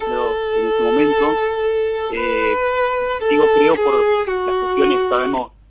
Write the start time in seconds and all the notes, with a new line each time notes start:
0.00 A4
2.15 B4
3.20 A4
3.76 G#4
4.27 F#4